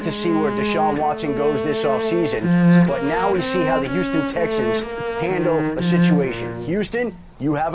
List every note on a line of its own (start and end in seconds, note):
0.00 0.96 G#3
0.98 2.42 A3
2.42 2.88 F3
2.88 3.36 A#3
3.37 3.85 C4
3.86 4.34 C#4
4.34 4.82 A3
4.82 5.29 A#3
5.29 5.77 D#3
5.78 6.22 F3
6.22 6.70 A#2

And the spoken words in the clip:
to see where Deshaun Watson goes this offseason, but now we see how the Houston Texans handle a situation. Houston, you have